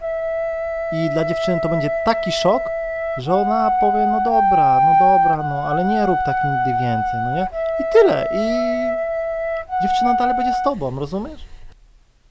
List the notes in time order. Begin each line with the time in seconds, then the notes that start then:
0.00 E5
3.22 F#5
4.28 G5
5.36 F#5
7.50 E5
9.65 F#5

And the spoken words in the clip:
I dla dziewczyny to będzie taki szok, że ona powie, no dobra, no dobra, no ale nie rób tak nigdy więcej, no nie? I tyle. I dziewczyna dalej będzie z tobą, rozumiesz?